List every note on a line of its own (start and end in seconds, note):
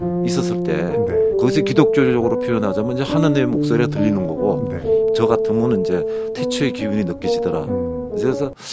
0.00 0.87 F3
0.87 1.09 A#3
1.10 1.31 A3
1.31 1.74 G3
1.74 2.17 A3
2.20 2.63 B3
2.63 3.07 C#4
3.08 3.50 D4
3.50 3.94 D3
3.95 4.15 D4
4.15 4.36 C#4
4.36 4.79 B3
4.84 6.36 A3
6.36 6.78 B3
6.78 7.22 C#4
7.23 7.67 A#3
7.67 8.10 B3
8.10 8.30 G#3
8.30 8.52 C#4